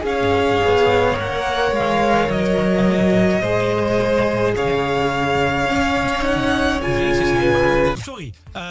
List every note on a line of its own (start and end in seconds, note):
0.00 0.60 C#4
0.00 1.13 G#4
0.00 1.18 F5
0.08 3.41 C#5
0.64 1.16 B3
1.14 1.71 A#3
1.14 3.40 A#4
1.14 1.75 F#5
1.71 2.28 G#3
1.71 2.30 F5
2.28 3.41 F#3
2.28 4.56 D#5
3.41 4.55 G#3
3.41 5.66 G#4
3.41 4.54 C5
4.56 5.70 C#3
4.56 7.39 C#5
4.56 6.24 F5
5.66 6.22 C#4
5.66 6.82 C#4
6.22 6.78 D#4
6.22 6.80 F#5
6.82 7.95 C#3
6.82 7.95 F4
6.82 7.95 G#5
7.40 7.95 B4